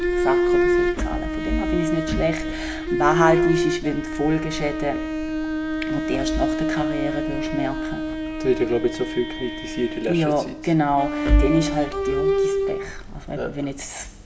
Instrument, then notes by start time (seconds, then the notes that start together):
viola
0.00 F4
0.96 D#4
2.86 F4
3.82 D#4
10.96 D4
11.91 G4